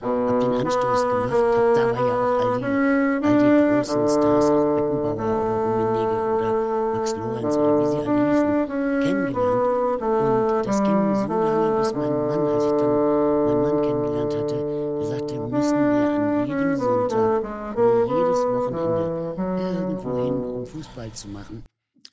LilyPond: \new Staff \with { instrumentName = "bassoon" } { \time 4/4 \tempo 4 = 93 b,4 b4 ais4 b4 | cis'4 d'4 d2 | a2.~ a8 d8~ | d8 d'4 cis'4 b4 a8~ |
a8 g4 a4 d4.~ | d1 | d'4. cis'8 b8 a8 gis8 ais8 | b4 e4 fis4 b,4 | }